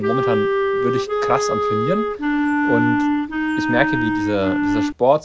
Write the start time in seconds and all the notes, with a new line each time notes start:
0.00 G4
1.07 G#4
2.19 D4
3.28 D#4
4.37 D4